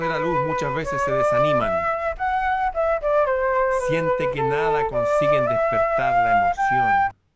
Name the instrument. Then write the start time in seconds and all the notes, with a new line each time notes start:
flute
0.00 B4
0.83 C#5
1.09 D5
1.60 E5
2.17 F#5
2.73 E5
3.01 D5
3.26 C5
3.79 B4
4.37 A4
4.92 D5
5.47 E5
5.99 F5
6.56 G5